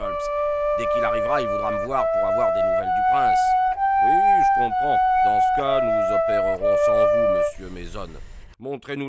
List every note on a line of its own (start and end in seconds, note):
0.00 1.87 D5
1.89 2.80 E5
2.80 3.74 F#5
3.75 4.67 G5
4.67 5.61 F#5
5.63 6.57 E5
6.60 7.53 D5